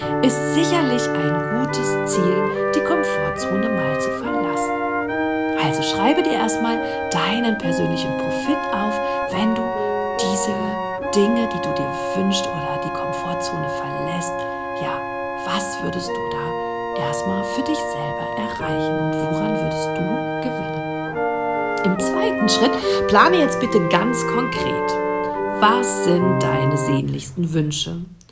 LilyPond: <<
  \new Staff \with { instrumentName = "trumpet" } { \time 4/4 \tempo 4 = 71 a'2 b'8 c''8 d''4 | dis''4 f''4 g''2~ | g''4 gis''2 ais''4~ | ais''4 gis''2.~ |
gis''2. ais''4~ | ais''2 g''2~ | g''4 f''4 dis''4 d''4 | c''2 b'4 c''4 | }
  \new Staff \with { instrumentName = "horn" } { \time 4/4 fis'2 g'8 a'8 b'4 | c''4 ais'2.~ | ais'4 c''4 cis''2~ | cis''1~ |
cis''1 | d''2 ais'2~ | ais'4. gis'8 g'8 a'8 b'4 | c''8 ais'8 a'4 g'2 | }
  \new Staff \with { instrumentName = "trombone" } { \time 4/4 d'2. g'4~ | g'4 f'4 dis'2~ | dis'2 f'4 fis'4~ | fis'4 f'2.~ |
f'1~ | f'2 dis'2~ | dis'4 d'4 dis'8 f'8 g'4~ | g'4 d'2 dis'4 | }
  \new Staff \with { instrumentName = "tuba" } { \time 4/4 d2 g2 | c'4 d'4 dis'2 | cis'4 c'4 cis'4 fis8 gis8 | ais8 fis8 cis'2.~ |
cis'2. ais4~ | ais2 dis2~ | dis4 ais4 c'4 g8 f8 | e4 fis4 g4 c4 | }
>>